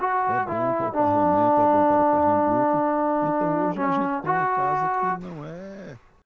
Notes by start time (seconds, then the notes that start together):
0.00 F#4
0.47 E4
0.93 D4
3.76 C#4
4.25 F#4